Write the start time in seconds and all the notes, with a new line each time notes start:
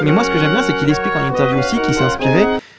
0.00 F#3 C#4 A#4
0.06 F#5
0.88 F#4 C#5
1.30 B3 B4 D#5
1.54 C#4 F5
1.73 D#4 A#4 F#5
1.97 C#4 F4
2.17 C4 D#4 G#4 G#5
2.40 F#5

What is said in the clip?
Mais moi, ce que j'aime bien, c'est qu'il explique en interview aussi qu'il s'est inspiré